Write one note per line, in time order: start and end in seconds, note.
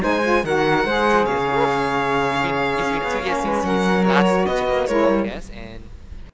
0.00 0.43 G#3
0.00 0.21 D#4
0.00 0.43 C5
0.00 0.45 G#5
0.22 0.43 F4
0.43 0.84 D#3
0.43 0.85 F#4
0.43 0.85 A#4
0.43 1.25 F#5
0.84 1.26 G#3
0.84 3.22 G#4
0.84 1.25 C5
1.25 2.79 C#3
1.25 3.42 C#5
1.25 3.62 F5
2.79 3.00 C#4
3.03 3.22 B3
3.22 3.43 A#3
3.22 4.04 C#4
3.43 3.62 G#3
3.43 3.65 B4
3.62 4.45 F#3
3.62 4.47 A#4
3.62 4.04 F#5
4.04 4.87 F#4
4.04 4.45 C#5
4.46 4.67 B3
4.46 4.88 B4
4.46 4.86 D#5
4.67 4.88 A#3
4.86 5.08 G#3
4.86 5.29 E4
4.86 5.29 A#4
4.86 5.28 C#5
5.08 5.28 G3